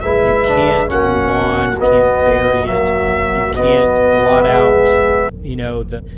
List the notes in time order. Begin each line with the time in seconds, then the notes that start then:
0.00 G#3 E4 B4 E5
0.47 D4
0.87 A#3 C#4 F#4 F#5
1.79 B3 D#5
2.65 F#3 A#3 E5
3.54 B3 D#5
4.41 G#3 G#4 E5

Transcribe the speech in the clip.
You can't move on. You can't bury it. You can't blot out, you know, the